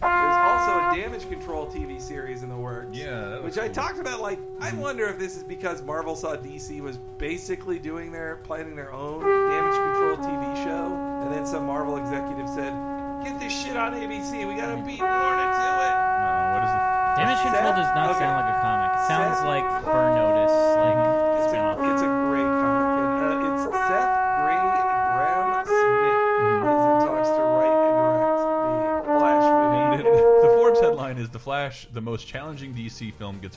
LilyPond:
\new Staff \with { instrumentName = "trombone" } { \time 4/4 \tempo 4 = 62 f'4 fis'2.~ | fis'1~ | fis'4. g'4 cis'4.~ | cis'2.~ cis'8 fis'8~ |
fis'1~ | fis'8 dis'2 cis'4.~ | cis'8 fis'2 gis'4 d'8 | dis'2 d'4 ais4 | }